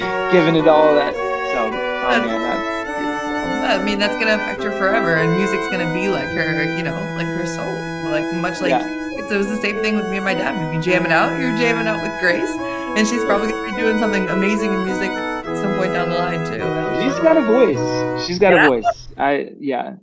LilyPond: <<
  \new Staff \with { instrumentName = "violin" } { \time 4/4 \tempo 4 = 105 cis''4 b'4 cis''4 d''4 | e''4 fis''2 g''4 | e''4 fis''4. g''4. | gis''1~ |
gis''4 fis''2 gis''4~ | gis''2. fis''4~ | fis''4 e''8 fis''4. e''4~ | e''4 dis''4 cis''4 b'4 | }
  \new Staff \with { instrumentName = "trumpet" } { \time 4/4 ais'4 fis'4 cis''4 b'4 | a'2. b'4 | g'4 c''4 b'2~ | b'1 |
cis''2 b'2~ | b'2 cis''2 | b'4. cis''8 b'8 a'8 gis'4~ | gis'4 b'4 ais'4 fis'4 | }
  \new Staff \with { instrumentName = "saxophone" } { \time 4/4 fis'4 d'4 fis'2 | e'4 d'2. | c'8 e'4. dis'4 e'4~ | e'1~ |
e'2 dis'4 e'4~ | e'1 | dis'4 e'4 dis'4 b4~ | b4 fis'4 e'16 dis'16 e'8 dis'4 | }
  \new Staff \with { instrumentName = "tuba" } { \time 4/4 fis4 b4 ais4 b4 | cis'4 d'4 c'4 b4 | c'4 a4 b4 e4~ | e2 e'4 dis'4 |
cis'8 b8 a4 b4 e4~ | e4 e'8 dis'8 cis'8 b8 a4 | b8 a8 gis8 a8 b4 e4~ | e4 dis8 e8 fis4 b,4 | }
>>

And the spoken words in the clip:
giving it all that. So, oh That's- man, that's beautiful i mean that's gonna affect her forever and music's gonna be like her you know like her soul like much like Yeah. it was the same thing with me and my dad we'd be jamming out you're jamming out with grace and she's So probably cool. gonna be doing something amazing in music some point down the line too She's got a voice. She's got Yeah. a voice. I yeah.